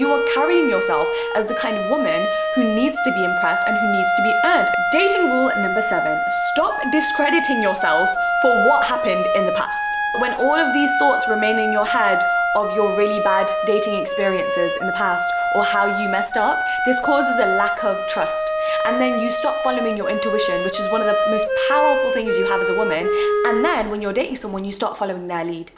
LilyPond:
\new Staff \with { instrumentName = "clarinet" } { \time 4/4 \tempo 4 = 81 ais'2 dis''2 | f''1~ | f''4 gis''4. fis''8 f''4 | dis''4 gis''4 fis''2 |
f''4 dis''2 cis''4 | f''2 fis''4 f''4 | dis''2. cis''4 | dis''4 c''4 ais'4 gis'4 | }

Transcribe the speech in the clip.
you are carrying yourself as the kind of woman who needs to be impressed and who needs to be earned. Dating rule number seven stop discrediting yourself for what happened in the past. When all of these thoughts remain in your head of your really bad dating experiences in the past or how you messed up, this causes a lack of trust. And then you stop following your intuition, which is one of the most powerful things you have as a woman. And then when you're dating someone, you start following their lead.